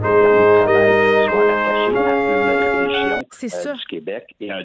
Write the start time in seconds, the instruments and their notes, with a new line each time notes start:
0.00 tuba G#3, trombone D#4, horn G#4, trumpet C5
0.65 tuba G3, horn A#4, trumpet D#5
1.27 tuba G#3, horn G#4, trumpet C5
1.91 trombone C#4, tuba C#4, trumpet F5
2.92 trumpet F#5